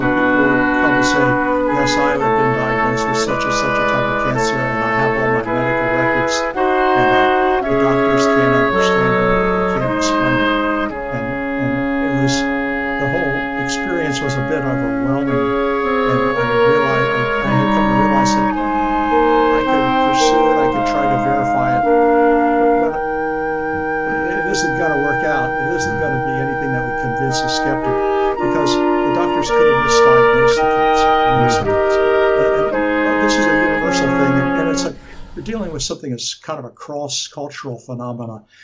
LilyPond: <<
  \new Staff \with { instrumentName = "flute" } { \time 4/4 \tempo 4 = 55 b'2 cis''4 d''4 | cis''4 b'4 fis''4 e''4 | dis''2 f''2~ | f''1 |
ais''4 gis''4 g''4 f''4~ | f''4 g''2.~ | g''4. gis''8 ais''2 | g''4 dis''4 c''4 cis''4 | }
  \new Staff \with { instrumentName = "oboe" } { \time 4/4 fis'4. gis'8 a'4 b'4 | a'4 gis'4 c''4 cis''4~ | cis''4 c''4 gis'2~ | gis'2 cis''2~ |
cis''4 c''2. | ais'1~ | ais'2. d''4 | dis''4 ais'4 gis'2 | }
  \new Staff \with { instrumentName = "clarinet" } { \time 4/4 d'2 e'2~ | e'2 fis'4 gis'4 | a'4 dis'4 cis'2~ | cis'2 gis'4 ais'4 |
dis'1 | d'4 dis'2.~ | dis'4. g'8 f'4 ais'4~ | ais'4 g'4 dis'4 cis'4 | }
  \new Staff \with { instrumentName = "bassoon" } { \time 4/4 b,4 b4 a4 gis4 | a4 e'4 dis'4 cis'4 | fis4 gis4 cis2~ | cis4 cis'4. c'8 ais8 gis8 |
g4 gis8 ais8 c'8 ais8 gis4 | ais4 dis2.~ | dis4 dis'4 d'4 ais4 | dis'4 dis4 gis4 f4 | }
>>